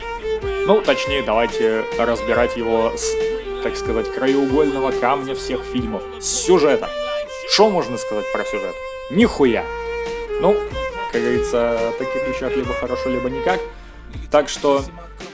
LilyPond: \new Staff \with { instrumentName = "violin" } { \time 4/4 \tempo 4 = 140 ais'8 a'8 g'4 c''4 ais'8 a'8 | ais'4 c''4 ais'4 a'4 | g'1~ | g'2. a'4 |
d''4 c''2.~ | c''2 ais'2 | gis'4 c''8 ais'8 gis'4 ais'4 | c''4 gis'8 cis''8 c''4 ais'4 | }